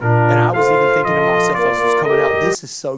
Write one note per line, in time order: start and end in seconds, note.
0.00 0.52 A#2
0.00 0.53 D4
0.00 0.55 F4
0.00 0.51 A#4
0.53 1.04 A3
0.53 2.06 F4
0.53 1.05 C5
0.53 1.04 F5
1.04 1.55 F3
1.04 1.56 A4
1.04 1.54 D#5
1.54 2.03 A#3
1.54 2.55 A#4
1.54 2.04 D5
2.03 2.29 A3
2.03 2.55 G4
2.03 2.54 D#5
2.32 2.55 G3